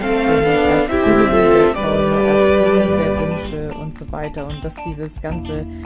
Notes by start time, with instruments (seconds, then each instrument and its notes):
0.00 cello A3, viola C4, violin A4 F5
0.43 cello B3, viola D4
0.88 cello C4, viola E4, violin G4 E5
1.31 viola F4, violin A4
1.73 cello G3, viola G4, violin B4 D5